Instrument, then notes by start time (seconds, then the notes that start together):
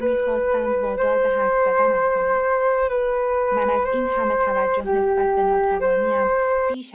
flute
0.00 B4
0.97 C5
2.89 B4
3.85 C5
4.84 G4
5.80 C5